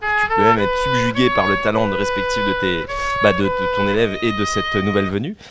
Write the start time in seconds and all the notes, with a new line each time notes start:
0.01 G#4
0.29 A4
0.57 B4
1.14 C#5
1.73 B4
2.87 C#5
3.43 B4
3.97 D#5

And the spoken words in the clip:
tu, peux même être subjugué par le talent respectif de, tes, bah, de, ton élève et de cette nouvelle venue.